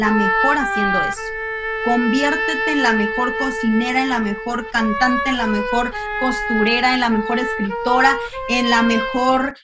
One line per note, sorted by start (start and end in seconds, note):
0.02 0.58 A4
0.58 1.16 G4
1.16 4.72 A4
4.77 5.36 C#5
5.36 5.91 B4
5.91 7.10 G#4
7.10 7.68 A4
7.68 8.28 A#4
8.32 9.51 C5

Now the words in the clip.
la mejor haciendo eso. Conviértete en la mejor cocinera, en la mejor cantante, en la mejor costurera, en la mejor escritora, en la mejor